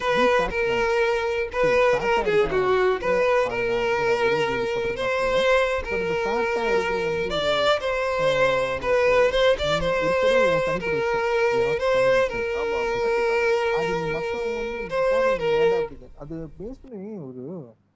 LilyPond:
\new Staff \with { instrumentName = "violin" } { \time 4/4 \tempo 4 = 121 b'4 ais'2 b'4 | ais'8 gis'8 fis'4 b'4 ais'4~ | ais'2 c''4.~ c''16 ais'16~ | ais'2~ ais'8. d''4 c''16~ |
c''4.~ c''16 b'4 c''8 d''8 c''16~ | c''4.~ c''16 ais'2 c''16~ | c''8. ais'2.~ ais'16~ | ais'2 c''4 ais'4 | }